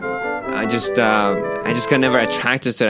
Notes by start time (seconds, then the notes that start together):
0.00 A3 C4 A4 F5
0.22 B3 D4
0.41 C4 E4 G4 E5
0.61 F#4 A4
0.80 G3 G4 B4 D5
1.05 F4
1.21 G#3 E4 E5
1.43 D5
1.61 A3 A4 C5
2.03 B3 D4 D5
2.23 G#4